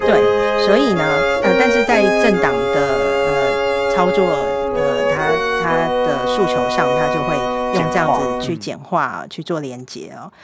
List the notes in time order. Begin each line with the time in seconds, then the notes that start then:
0.00 G#3 G#4 C5 D#5
0.92 C#4 C#5 F5
1.41 C4 A#4 G5
1.67 A#3
1.86 C4 G#4 D#5 G#5
2.33 C#4 C#5 F5
4.72 B3 C#5
5.17 F#4 F#5
5.24 A#3
5.66 B3 B4 D#5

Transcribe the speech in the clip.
对，嗯、所以呢，呃，但是在政党的呃操作呃，他他的诉求上，他就会用这样子去简化、嗯、去做连接哦。